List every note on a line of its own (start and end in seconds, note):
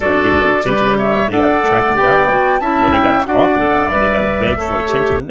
0.00 0.63 D4
0.00 0.63 F#4
0.00 0.64 A4
0.00 0.97 D5
0.63 1.30 G3
0.63 1.28 G4
0.63 0.97 B4
0.98 1.31 C#5
0.98 1.30 E5
1.29 1.62 D4
1.29 1.94 A4
1.29 2.61 D5
1.29 1.96 F#5
1.62 1.95 A3
1.94 2.60 B3
1.94 2.26 G4
1.94 2.60 G5
2.27 2.60 F#4
2.60 3.25 C#4
2.60 3.25 E4
2.60 3.26 E5
2.60 2.92 A5
2.92 3.24 G5
3.25 3.90 D4
3.25 3.57 F#4
3.25 4.58 D5
3.25 3.88 F#5
3.57 3.90 A4
3.88 4.56 G3
3.88 4.55 B4
3.88 5.19 E5
4.56 5.20 A3
4.56 4.88 A4
4.56 5.20 C#5
4.88 5.20 G4